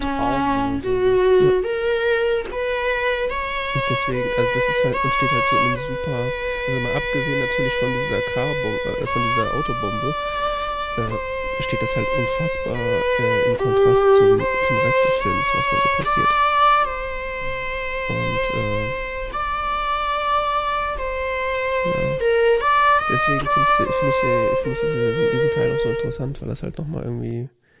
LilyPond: \new Staff \with { instrumentName = "viola" } { \time 4/4 \tempo 4 = 73 cis'4 fis'4 ais'4 b'4 | cis''4 b'4 cis''4 b'4~ | b'2. cis''8 d''8~ | d''4. c''2 b'8~ |
b'8 g'4 c''4 cis''4 d''8~ | d''8 c''2. d''8~ | d''4. c''4. ais'8 d''8 | dis''8 d''8 c''4 ais'2 | }